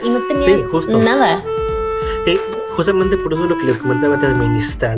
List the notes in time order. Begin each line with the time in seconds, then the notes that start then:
0.00 F#4
0.95 G4
1.42 A4
2.82 F#4
3.31 E4
3.78 D4